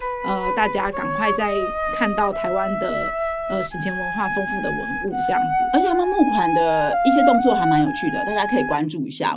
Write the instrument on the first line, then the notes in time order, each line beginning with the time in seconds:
flute
0.00 B4
0.91 C#5
1.38 D#5
2.31 E5
3.70 G#5
5.09 F#5
6.00 G#5
6.92 F5
7.36 F#5
7.84 G#5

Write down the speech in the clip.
呃大家赶快再看到台湾的。呃，史前文化丰富的文物这样子，而且他们募款的一些动作还蛮有趣的，大家可以关注一下。